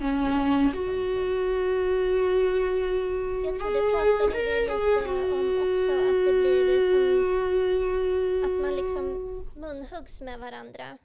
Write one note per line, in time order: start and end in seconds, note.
0.00 0.72 C#4
0.73 3.59 F#4
3.59 4.32 G#4
4.33 4.69 A#4
4.69 5.05 G#4
5.05 9.39 F#4